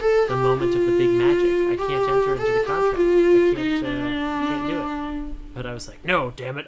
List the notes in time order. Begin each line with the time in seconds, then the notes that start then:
0.00 A4
0.28 G4
0.59 F4
1.78 G4
2.38 A4
2.66 G4
2.95 F4
3.56 D#4
3.83 D4